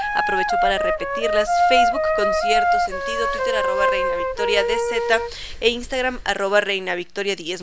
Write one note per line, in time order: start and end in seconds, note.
0.00 0.48 G#5
0.48 0.73 F5
0.73 0.97 D#5
0.98 1.21 C#5
1.21 1.45 D#5
1.46 1.93 F5
1.93 2.40 D#5
2.40 2.88 F5
2.90 3.38 C#5
3.38 4.34 C5
4.36 5.33 A#4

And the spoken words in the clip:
Aprovecho para repetirlas. Facebook con cierto sentido, Twitter arroba Reina Victoria DZ e Instagram arroba Reina Victoria 10.